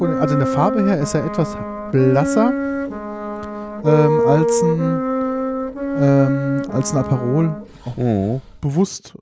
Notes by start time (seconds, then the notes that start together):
0.00 C4
0.99 G#3
1.94 C#4
2.89 G#3
3.82 A#3
4.76 C4
5.74 C#4
6.68 G#3